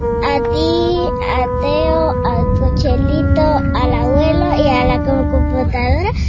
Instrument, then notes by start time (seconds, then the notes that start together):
bassoon
0.00 A#3
0.93 B3
2.87 C#4
3.79 D4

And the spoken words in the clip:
a ti, a Teo, a Cochelito, al abuelo y a la com- computadora.